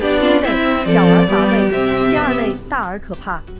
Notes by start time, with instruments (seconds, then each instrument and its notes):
0.00 cello B3, viola D4, violin G4 D5
0.21 violin F4
0.43 viola C4, cello C4, violin E4 E5
0.85 cello F3, violin A4 D5
1.27 cello G3, viola B3, violin G4
1.70 cello C3, viola C4, violin E5
2.15 viola B3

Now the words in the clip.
第一类小而乏味，第二类大而可怕。